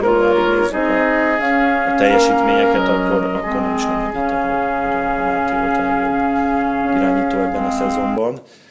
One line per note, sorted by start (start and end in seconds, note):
0.00 0.68 A#3
0.00 0.70 F4
0.00 0.71 A#4
0.00 0.72 C#5
0.70 1.39 C4
0.70 1.38 D#4
0.70 2.08 G#4
0.70 1.40 D#5
1.39 2.07 C#4
1.39 3.45 C#4
1.39 2.76 F5
2.09 2.75 A#3
2.09 3.42 A#4
2.75 3.43 F#3
2.75 4.12 D#5
3.42 4.12 G#3
3.42 4.12 C4
3.42 8.18 G#4
4.12 6.83 C#3
4.12 7.53 C#4
4.12 8.18 F5
6.83 7.51 C#4
7.52 8.18 G#3
7.52 8.18 C4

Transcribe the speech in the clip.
januárig nézzük a, a teljesítményeket, akkor, akkor nem is lenne vita, hogy, hogy a, a Máté volt a legjobb irányító ebben a szezonban.